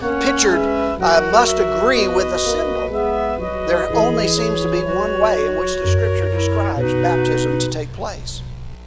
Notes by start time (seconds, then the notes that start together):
0.00 A#3 C#4 C#5 F#5
0.47 G#3 B4 E5
0.98 F#3 F#4 A#4 F#5
1.45 E5
1.93 B3 B4 D#5
2.45 A#3
2.88 G#3 B3 E5
3.38 F#3 F#4 D#5
3.88 E3 G#4
4.36 C#5
4.83 F#3 F#4
5.81 F#2 A#4
6.31 E4
6.76 B2 D#4 F#4 B4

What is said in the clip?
pictured uh, must agree with the symbol, there only seems to be one way in which the scripture describes baptism to take place.